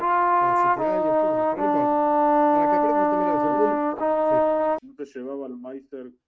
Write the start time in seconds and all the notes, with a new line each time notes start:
0.00 F4
0.77 D#4
1.57 D4
3.99 D#4